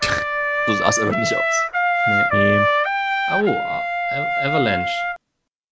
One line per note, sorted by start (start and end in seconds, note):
0.00 1.10 D5
1.10 1.68 E5
1.73 2.30 F5
2.30 2.85 D5
2.85 3.42 G5
3.46 5.16 F5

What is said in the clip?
so sah es aber nicht aus. Nee. nee. Oh, Avalanche.